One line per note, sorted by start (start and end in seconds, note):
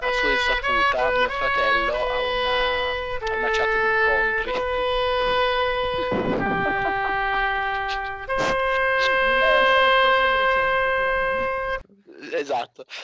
0.01 0.62 B4
0.62 0.94 C#5
0.97 1.29 B4
1.29 1.92 C#5
1.92 3.20 B4
3.21 4.46 A4
4.46 6.37 B4
6.38 8.27 G4
8.27 11.79 C5